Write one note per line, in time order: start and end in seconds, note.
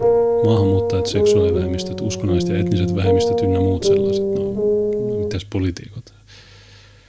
0.00 1.12 A#3
1.14 1.52 G#3
1.53 2.26 F#3
2.26 3.02 F3
3.03 3.79 A#3
3.83 4.55 G3
4.55 5.31 G#3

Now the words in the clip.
maahanmuuttajat, seksuaalivähemmistöt, uskonnolliset ja etniset vähemmistöt ynnä muut sellaiset. No, no mitäs politiikot?